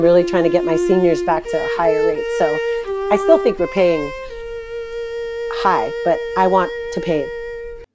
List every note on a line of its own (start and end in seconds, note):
0.00 1.43 F4
1.44 1.80 A#4
1.83 2.15 A4
2.15 2.84 A#4
2.84 3.56 G4
3.58 4.29 C5
4.29 7.84 A#4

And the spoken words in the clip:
really trying to get my seniors back to higher rates so i still think we're paying high but i want to pay